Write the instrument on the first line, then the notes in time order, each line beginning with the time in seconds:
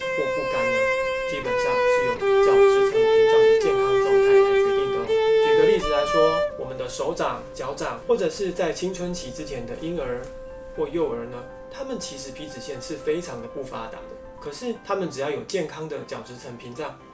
violin
0.00 C5
1.44 B4
2.19 G4
2.92 A4
3.60 G4
5.07 A4
5.80 D5
6.49 C5